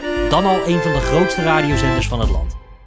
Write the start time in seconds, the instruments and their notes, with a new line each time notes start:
0.00 cello D4, viola F4, violin D5 A#5
0.35 cello E4, viola G4
0.68 cello F4, viola A4, violin C5 A5
1.00 cello E4, viola G4, violin G5
1.35 cello D4, viola F4, violin F5
1.52 violin A5
1.68 cello C4, viola E4, violin E5